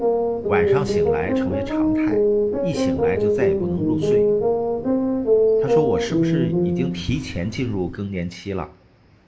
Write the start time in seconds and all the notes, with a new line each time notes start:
0.00 A#3
0.44 G#3
0.64 G3
0.87 G#3
1.05 A#3
1.27 C4
1.50 C#4
1.69 D#4
2.09 G#3
2.52 C#4
2.75 C4
2.98 A#3
3.15 G#3
3.39 G3
3.59 F3
3.77 D#3
4.01 G#3
4.40 A#3
4.84 C4
5.25 A3
5.67 A#3
6.10 E3
6.51 F3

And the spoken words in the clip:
晚上醒来成为常态，一醒来就再也不能入睡。他说：“我是不是已经提前进入更年期了？”